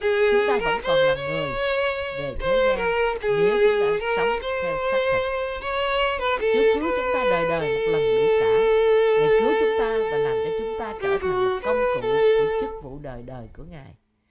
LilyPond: \new Staff \with { instrumentName = "violin" } { \time 4/4 \tempo 4 = 150 gis'4. ais'8 c''4 cis''4~ | cis''2 c''4 ais'4 | gis'2 ais'4 c''4~ | c''2 cis''4. b'8 |
a'4 b'2 a'4~ | a'1~ | a'2.~ a'8 g'8 | fis'4 b'4 a'2 | }